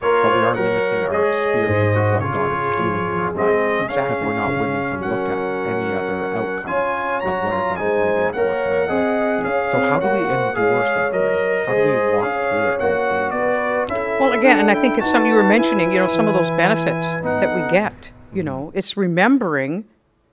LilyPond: <<
  \new Staff \with { instrumentName = "trumpet" } { \time 4/4 \tempo 4 = 108 cis''4 fis''4 dis''2 | cis''2 dis''4 f''4~ | f''4 fis''2. | gis''4 ais''4 gis''4 fis''4~ |
fis''4 f''4 fis''4 f''4 | dis''2 f''4 fis''4 | d''4 e''4 fis''8 g''8 a''4 | gis''2. fis''4 | }
  \new Staff \with { instrumentName = "horn" } { \time 4/4 ais'8 c''8 cis''2 c''4 | gis'1~ | gis'4 ais'2. | cis''2 c''4 cis''4 |
dis''4 cis''4. c''8 cis''4~ | cis''4 c''4 cis''2 | b'4 a'2 b'4~ | b'2.~ b'8 a'8 | }
  \new Staff \with { instrumentName = "trombone" } { \time 4/4 f'4 ais'4 gis'4. fis'8 | f'2 c'4 cis'4~ | cis'1 | f'4 fis'8 f'8 dis'4 ais'4 |
gis'2 fis'4 gis'4 | ais'4 gis'2 fis'4~ | fis'4 e'4 d'8 e'8 fis'4 | e'2. dis'4 | }
  \new Staff \with { instrumentName = "tuba" } { \time 4/4 ais4 fis4 gis4 gis,4 | cis4 f4 gis4 cis'4 | cis4 fis2. | cis'4 fis4 gis4 ais4 |
c'4 cis'8 c'8 ais4 gis4 | fis4 gis4 cis'4 ais4 | b4 cis'4 d'4 dis'4 | e'4 e2 b4 | }
>>